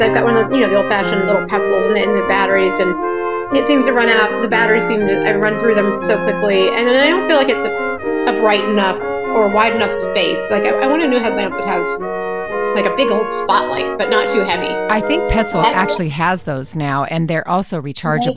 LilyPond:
<<
  \new Staff \with { instrumentName = "trumpet" } { \time 4/4 \tempo 4 = 120 c''8 d''8 dis''4 f''4 dis''4 | d''4 f''4 c''4 d''4 | dis''4 f''4 g''8. dis''4~ dis''16 | gis''4 cis''4 dis''4 f''4 |
dis''2 f''2 | dis''2 fis''4 f''4 | dis''2 cis''4 dis''4 | f''4 fis''4 f''2 | }
  \new Staff \with { instrumentName = "horn" } { \time 4/4 g'4 c''2 ais'4~ | ais'2 a'4 ais'4~ | ais'4 gis'4 g'4 gis'8 ais'8 | c''4 ais'4 gis'2 |
g'4 gis'2 cis''4~ | cis''4 c''4 ais'4 gis'4 | ais'4 b'4 ais'8 gis'8 fis'4 | b'4 ais'4 b'4 ais'8 gis'8 | }
  \new Staff \with { instrumentName = "trombone" } { \time 4/4 dis'8 f'8 g'4 gis'4 g'4 | f'1 | ais8 c'8 d'4 ais4 c'4~ | c'4 cis'4 dis'4 cis'8 c'8 |
ais4 c'4 cis'8 f'8 ais'4~ | ais'4 gis'4 cis'8 dis'8 f'4 | fis'4 f'2 dis'8 cis'8 | b8 cis'8 dis'2 d'4 | }
  \new Staff \with { instrumentName = "tuba" } { \time 4/4 c4 c'4 f4 g8 a8 | ais8 c'8 d'8 dis'8 f'4 ais8 gis8 | g4 f4 dis4 gis8 g8 | f4 ais4 c'4 cis'4 |
dis'4 gis4 cis'8 c'8 ais8 gis8 | fis4 gis4 ais8 c'8 cis'4 | fis4 gis4 ais4 b8 ais8 | gis4 fis4 gis4 ais4 | }
>>